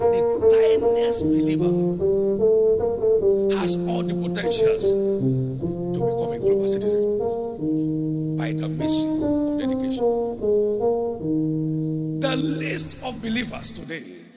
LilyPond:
\new Staff \with { instrumentName = "tuba" } { \time 4/4 \tempo 4 = 150 ais4 a4 ais4 dis4 | f4 g4 a4 ais8 a8 | g4 f2 ais8 a8 | g4 c4 f4 ais4 |
g4 gis4 ais4 dis4~ | dis2 dis'4 d'4 | c'4 ais4 gis4 ais4 | dis1 | }